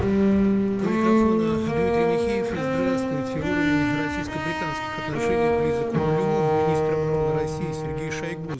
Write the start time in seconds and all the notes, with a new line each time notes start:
0.00 G3
0.85 A3
1.67 A#3
2.54 C4
3.41 D4
4.27 D#4
5.14 A#3
5.95 D#3